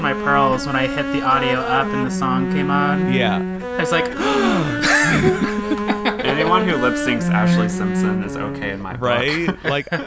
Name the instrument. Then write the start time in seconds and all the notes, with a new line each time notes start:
cello
0.00 G#3
0.56 C#4
1.31 B3
1.56 A#3
1.82 G#3
2.06 F#3
3.60 B3
4.12 C#4
4.63 D4
5.15 G#3
6.22 A3
6.69 D4
7.18 F3
7.72 F#3
8.24 C#3